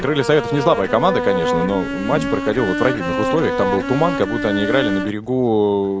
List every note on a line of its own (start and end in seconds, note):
0.00 0.85 A#3
0.86 1.69 B3
1.69 2.53 C#4
2.55 2.98 D4
2.98 3.38 C4
3.38 3.81 B3
3.81 4.23 C#4
4.23 5.08 D4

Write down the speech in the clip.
Крылья Советов не слабая команда, конечно, но матч проходил в отвратительных условиях. Там был туман, как будто они играли на берегу